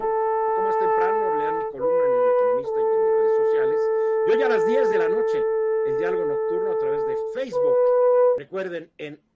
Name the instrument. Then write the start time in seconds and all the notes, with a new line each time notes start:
horn
0.00 A4
1.79 B4
2.64 A4
7.51 B4